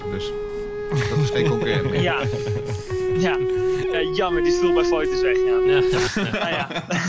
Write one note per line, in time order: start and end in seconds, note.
0.00 2.86 G#4
2.86 4.28 F#4
4.28 5.00 F4
5.00 6.07 F#4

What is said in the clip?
Dus dat is geen concurrent meer. Ja. Ja. ja, jammer, die stoel bij Voigt is weg. Ja. ja. nou, ja.